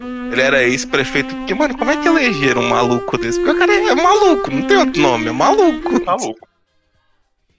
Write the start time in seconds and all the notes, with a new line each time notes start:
0.00 B3
0.89 C4
1.78 D4
2.23 G4
3.16 F4
4.02 G4
4.48 C4
4.93 F4
5.13 D#4
5.38 C#4
5.59 D#4
5.82 F4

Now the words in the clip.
Ele era ex-prefeito. Porque, mano, como é que elegeram um maluco desse? Porque o cara é, é maluco, não tem outro nome, é maluco. Maluco.